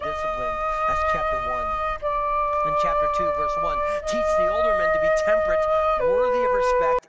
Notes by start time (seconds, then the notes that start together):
0.00 D#5
2.01 D5
4.01 D#5
6.00 B4